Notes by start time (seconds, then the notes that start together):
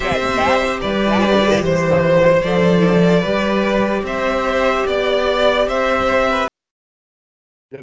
0.00 C4 G4 C5 E5
0.81 G3 B4 D5
1.60 E3 C5
2.42 F3 A4 D5
3.20 G3 G4 B4
4.03 C4 C5 E5
4.86 B3 D5
5.67 C4 C5 E5
6.30 B4